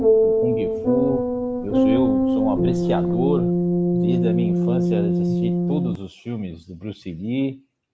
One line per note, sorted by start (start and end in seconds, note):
0.00 0.84 A3
0.84 1.69 B3
1.71 2.56 C4
2.57 5.95 F3